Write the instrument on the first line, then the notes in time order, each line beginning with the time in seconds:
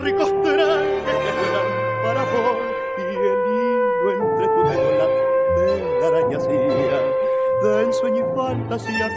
horn
0.02 G4
1.04 C5
3.14 B4
4.19 A4
4.74 C5
5.79 B4
6.33 C5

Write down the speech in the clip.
ricos trajes que eran para vos y el hilo entre tu dedo la araña hacía de ensueño y fantasía